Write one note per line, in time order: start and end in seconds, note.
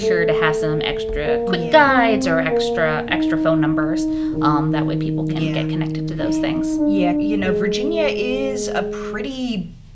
0.00 1.24 A3
1.24 1.86 A#3
1.86 2.48 C4
2.48 3.09 A#3
3.09 4.32 D#4
4.33 6.18 D#3
6.19 6.78 D#4
6.78 7.39 D4
7.42 9.27 G#3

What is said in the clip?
sure to have some extra quick yeah. guides or extra extra phone numbers. Um, that way, people can yeah. get connected to those things. Yeah, you know, Virginia is a pretty